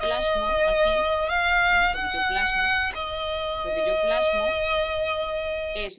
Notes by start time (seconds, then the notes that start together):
0.00 D#5
1.29 F5
1.94 F#5
2.94 D#5